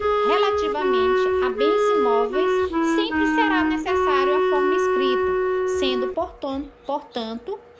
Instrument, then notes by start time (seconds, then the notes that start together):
clarinet
0.00 G#4
0.78 F#4
1.54 G#4
2.29 F#4
2.69 E4
3.07 D#4
3.84 F#4